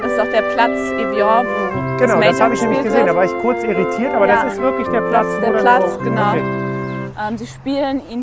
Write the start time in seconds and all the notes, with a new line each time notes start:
0.00 B3 G4 D5
0.56 C4 E5
0.85 C5
1.14 G3 D5
1.43 F4 B4
1.69 C3 E4 G4 C5
2.29 C4
2.56 A#3 D4
2.85 A3 C4 F4 F5
3.43 A#3
3.71 A3 C4
3.97 B3 D4 G4
4.30 G3
4.55 C4 E5
4.84 F3 A4 D5
5.43 G3 B3 G4
5.73 F4
5.97 C3 G3 E4 C5